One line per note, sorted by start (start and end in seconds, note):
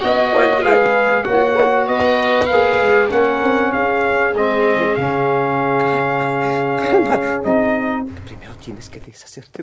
0.00 0.34 B3
0.00 0.62 F#4
0.00 0.33 D#5
0.00 0.63 D#5
0.33 0.64 A#3
0.33 0.62 C#5
0.62 1.26 G#3
0.62 1.24 G#4
0.62 1.24 B4
0.62 1.23 F5
1.23 1.88 A#3
1.23 2.48 F#4
1.23 1.86 C#5
1.23 1.85 F#5
1.86 2.49 B3
1.86 3.10 B4
1.86 2.45 D#5
2.45 2.79 A#3
2.45 3.07 F5
2.52 3.09 G#4
2.79 3.10 G#3
3.09 3.42 A#3
3.09 4.33 C#4
3.09 3.73 A#4
3.09 3.72 F#5
3.43 3.74 C4
3.72 4.34 C#4
3.72 8.06 G#4
3.72 4.34 F5
4.34 4.95 G#3
4.34 4.98 C4
4.34 4.95 D#5
4.95 6.82 C#3
4.95 7.44 C#4
4.95 7.43 F5
6.83 7.45 C#4
7.44 8.06 C4
7.44 8.06 D#4
7.44 8.05 D#5